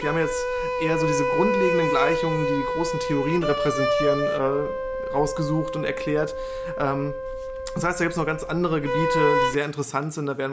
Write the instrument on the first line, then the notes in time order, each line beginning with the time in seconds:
violin
0.00 B4
3.41 D5
4.42 C5
8.85 B4